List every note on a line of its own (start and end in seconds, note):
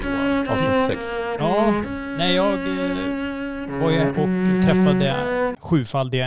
0.02 0.45 C#4
0.45 0.91 C4
0.93 1.39 A#3
1.39 1.83 G#3
1.83 3.68 C#4
3.68 4.14 C#3
4.15 5.07 F#3
5.08 5.54 B3